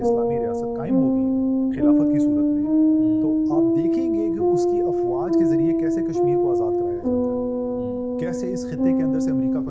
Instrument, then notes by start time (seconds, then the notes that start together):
tuba
0.00 A#3
0.88 C4
1.79 D4
2.63 D#4
3.50 E4
4.39 F4
5.27 E4
6.14 F4
7.03 B3
8.78 C4